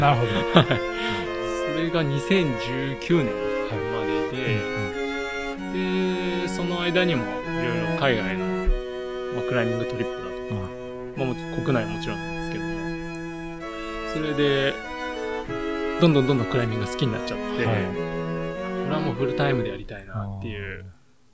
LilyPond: <<
  \new Staff \with { instrumentName = "violin" } { \time 4/4 \tempo 4 = 97 cis''4 f''4 dis''4 cis''4~ | cis''4 c''4 ais'4 fis''4 | f''4 fis''2. | gis''4 fis''8 e''8 dis''2~ |
dis''2 gis''2~ | gis''2 e''4 fis''4~ | fis''4 e''4 fis''8 e''8 dis''4~ | dis''4 cis''2 b'4 | }
  \new Staff \with { instrumentName = "violin" } { \time 4/4 ais'4 c''8 ais'8 c''4 ais'4~ | ais'4 gis'4 g'4 gis'4~ | gis'4 ais'2 b'4~ | b'4 ais'4 b'2~ |
b'1~ | b'2 cis''2 | b'8 a'8 gis'4 fis'2 | gis'2 fis'8 e'8 dis'4 | }
  \new Staff \with { instrumentName = "viola" } { \time 4/4 f'1~ | f'4 dis'2. | cis'2. dis'4 | e'8 dis'8 cis'8 fis'2~ fis'8~ |
fis'2 e'2~ | e'1 | dis'4 e'4 cis'4 b4~ | b2 ais4 fis4 | }
  \new Staff \with { instrumentName = "cello" } { \time 4/4 ais4 a2 ais4~ | ais4 c'8 cis'8 dis'4 c'4 | cis'4 fis2 b4 | e4 fis4 b2~ |
b4 b,4 e2~ | e2 a2 | b4 cis'4 ais4 b8 ais8 | gis8 fis8 e4 fis4 b,4 | }
>>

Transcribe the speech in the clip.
なるほど。はい。それが2019年はい。までで、うんで、その間にもいろいろ海外の、まあ、クライミングトリップだとか、うんまあ国内はもちろんなんですけども、それで、どんどんどんどんクライミングが好きになっちゃって、はい。あこれはもうフルタイムでやりたいなっていう、